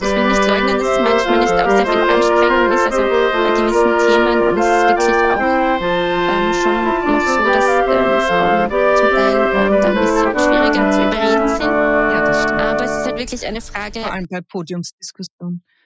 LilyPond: <<
  \new Staff \with { instrumentName = "flute" } { \time 4/4 \tempo 4 = 145 d''2 e''4 f''4~ | f''8 dis''8 d''4 c''4 dis''4~ | dis''4 d''2 f''4 | g''2 a''2~ |
a''2 g''8 f''8 e''4 | f''4 d''4 e''4 d''4 | c''4 d''4 e''2 | d''1 | }
  \new Staff \with { instrumentName = "oboe" } { \time 4/4 b'2 c''2 | ais'8 c''4 ais'4 a'8 c''4~ | c''4 ais'2 c''4 | d''4 c''2.~ |
c''4 d''2 c''4~ | c''4 d''4. c''4 b'8~ | b'8 a'16 g'16 fis'4 b'4 a'8 e'8 | fis'1 | }
  \new Staff \with { instrumentName = "clarinet" } { \time 4/4 g'2. f'8 a'8 | g'8 f'2~ f'8 g'4 | f'1~ | f'4 e'4 f'2~ |
f'2 g'2 | a'4 g'2~ g'8. f'16 | e'4 d'2 cis'4 | a1 | }
  \new Staff \with { instrumentName = "bassoon" } { \time 4/4 g2 c'8 ais8 a8 f8 | g8 a8 ais4 f'4 c'8 ais8 | a4 ais2 a4 | ais4 c'4 f2 |
f'8 e'8 d'8 c'8 b4 c'4 | f4 b4 c'4 g4 | a4 b8 a8 g4 a4 | d1 | }
>>